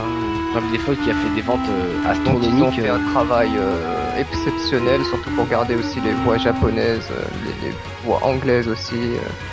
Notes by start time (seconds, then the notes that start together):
0.00 E4
0.93 D4
1.41 C4
1.89 D4
2.34 C4
2.87 D4
3.33 C4
3.78 B3
4.30 E4
4.75 F4
5.24 D4
5.46 B3
5.69 E4
5.79 D4
5.93 C4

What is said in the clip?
Hein. Bravely Default qui a fait des ventes euh, Donc ils ont astronomiques. fait euh, un travail euh, exceptionnel, surtout pour garder aussi les voix japonaises, euh, les, les voix anglaises aussi.